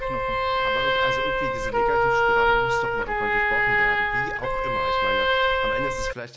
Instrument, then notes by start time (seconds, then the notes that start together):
oboe
0.00 C5
1.72 A#4
3.07 G#4
4.42 C5